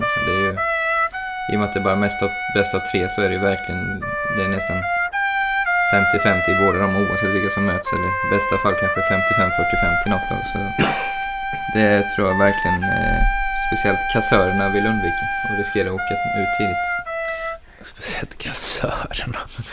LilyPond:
\new Staff \with { instrumentName = "trumpet" } { \time 4/4 \tempo 4 = 109 d''4 e''4 fis''2~ | fis''2.~ fis''16 d''8.~ | d''16 e''8 f''8 g''4 f''4 e''8.~ | e''16 d''2 c''4. d''16~ |
d''16 e''4 f''4 g''4.~ g''16~ | g''2~ g''16 a''4 g''8.~ | g''1~ | g''4 f''2 e''4 | }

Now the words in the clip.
Alltså, det är ju, I och med att det bara är mest av, bäst av tre så är det ju verkligen, det är nästan 50-50 i båda dem oavsett vilka som möts. Eller i bästa fall kanske 55-45 till något lag. Så det tror jag verkligen eh, speciellt kassörerna vill undvika och riskera att åka ut tidigt. Speciellt kassörerna.